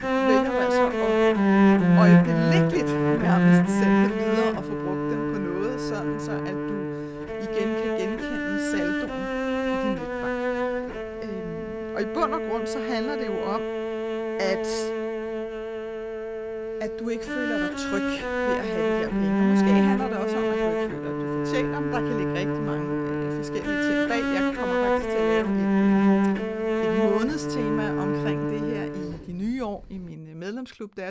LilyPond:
\new Staff \with { instrumentName = "cello" } { \time 4/4 \tempo 4 = 66 c'8 b8 a8 g8 f8 e8 d8 f8 | g8 a8 d2. | a4 d'4 c'4 b4 | a1~ |
a2. d'8 cis'8 | b8 a8 g4 a4 d4~ | d2 d'8 cis'8 b8 a8 | g4 a4 d2 | }